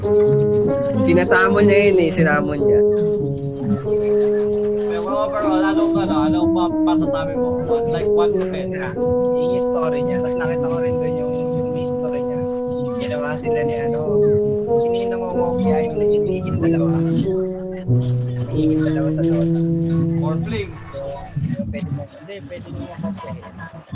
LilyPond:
\new Staff \with { instrumentName = "tuba" } { \time 4/4 \tempo 4 = 94 gis4 cis'8 c'8 ais8 gis8 fis4 | gis4 cis4 gis2 | cis'8 dis'8 e'8 dis'8 e'8 dis'8 cis'8 b8 | ais8 gis8 fis4 b2~ |
b1~ | b4 ais4 gis4 ais4 | b8 ais8 gis8 fis8 e4 fis4 | b,4 dis4 e2 | }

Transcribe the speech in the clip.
Hmm. Sinasamon niya yun eh, sinamon niya. Pero overall, anong ano, anong ma- masasabi mo? What- Like 1 to 10. Yun nga. Yun yung story niya. Tapos nakita ko rin doon yung, yung history niya. Ginawa sila ni ano, sino yung nangongopia yung nagiging dalawa? Nagiging dalawa sa Dota. Morphling. So, yung pwede mo, hindi, pwede mo makopyahin.